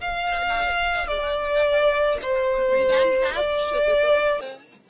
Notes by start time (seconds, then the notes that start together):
0.00 F5
1.07 D5
2.21 C5
3.35 D5